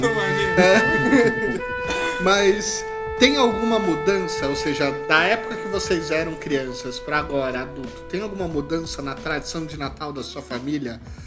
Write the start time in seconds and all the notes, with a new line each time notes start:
0.02 A4
1.58 B4
2.37 A4
6.65 B4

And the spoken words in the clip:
Não é mesmo? É. Mas tem alguma mudança, ou seja, da época que vocês eram crianças para agora, adulto, tem alguma mudança na tradição de Natal da sua família?